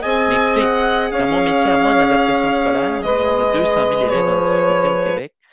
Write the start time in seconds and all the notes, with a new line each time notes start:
0.00 C4 G#4 D#5 G#5
0.60 F#5
1.11 C#4 C#5 F5
3.02 G#3 B4 D#5
4.09 F3 C#5